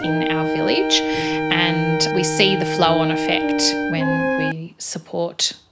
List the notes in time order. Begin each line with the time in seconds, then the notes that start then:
0.00 D#4 A#4 G5
1.14 D#3
2.85 D#4
3.41 D4
3.96 C4 C5 G#5